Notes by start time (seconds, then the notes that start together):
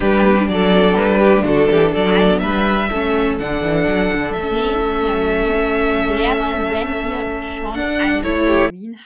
0.00 G3 D4 G4 B4
0.48 F#3 A4 D5
0.95 G3 B4
1.18 G4
1.43 D3 F#4 A4
1.70 E3 G4
1.91 F#3 A4 D5
2.38 G3 B4 E5
2.89 A3 C#4 A4
3.39 D3 D4 F#5
3.62 E3
3.87 F#3
4.13 D3
4.32 A3 E5
4.40 C#4
7.74 D4 F#5
8.23 A3 E4 C#5
8.46 G4